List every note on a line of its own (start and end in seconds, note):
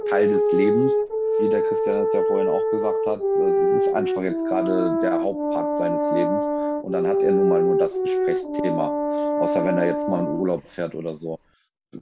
0.00 1.05 G#4
1.09 3.19 A4
3.19 3.94 G4
3.94 4.21 F#4
4.26 5.28 E4
5.28 6.86 D4
6.87 7.91 G4
7.91 8.43 F#4
8.43 10.53 D4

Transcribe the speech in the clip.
Teil des Lebens, wie der Christian es ja vorhin auch gesagt hat. Es ist einfach jetzt gerade der Hauptpart seines Lebens. Und dann hat er nun mal nur das Gesprächsthema. Außer wenn er jetzt mal in Urlaub fährt oder so.